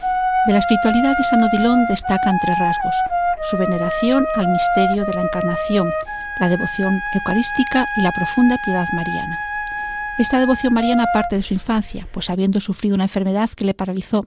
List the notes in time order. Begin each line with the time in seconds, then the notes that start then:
0.00 F#5
0.49 F5
2.02 F#5
2.29 G#5
2.80 F#5
3.09 F5
3.36 D#5
4.42 F5
4.96 D#5
6.05 G#5
10.77 F5